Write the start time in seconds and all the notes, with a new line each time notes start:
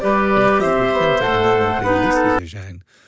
0.00 G3 G4 B4 D5
0.60 C4 C5 E5
0.93 B3
1.20 A3 A4 F#5
1.82 B3 D#4 B4
2.14 A4